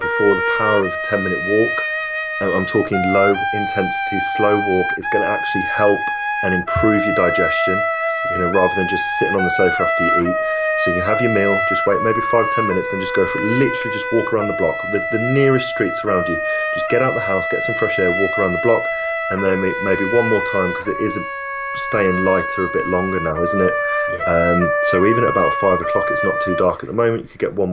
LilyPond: \new Staff \with { instrumentName = "trumpet" } { \time 4/4 \tempo 4 = 72 ais'4 dis''2~ dis''8 f''8 | g''2 gis''2 | e''2~ e''16 gis''4 fis''8 e''16~ | e''16 dis''4 e''4 cis''4 b'8.~ |
b'4~ b'16 e''2 dis''8.~ | dis''16 e''2. b'8.~ | b'4 cis''2. | d''4 e''8 d''8 cis''4 d''4 | }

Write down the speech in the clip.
before, the power of a ten minute walk. I'm talking low intensity, slow walk is going to actually help and improve your digestion you know, rather than just sitting on the sofa after you eat. So you can have your meal, just wait maybe five, ten minutes, then just go for it. Literally just walk around the block, the, the nearest streets around you. Just get out the house, get some fresh air, walk around the block, and then maybe one more time because it is a staying lighter a bit longer now, isn't it? Yeah. Um, so even at about five o'clock, it's not too dark at the moment. You could get one